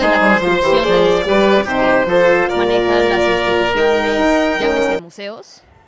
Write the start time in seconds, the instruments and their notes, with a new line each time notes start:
0.00 bassoon G#3, horn D#4, oboe G#4, violin C5
0.20 bassoon G3
0.39 bassoon F3, horn F4, oboe C5
0.61 bassoon E3, horn G4
0.82 bassoon F3, horn G#4, violin D5
1.24 bassoon G3, horn G4, oboe B4
1.64 bassoon C3, horn D#4, oboe G4, violin C5
2.05 bassoon F3, horn F4, oboe A4
2.49 bassoon A#2, oboe A#4, violin D5
3.74 bassoon D#3, horn D#4, violin G5
4.17 bassoon D#4
4.57 bassoon D#3, horn C#4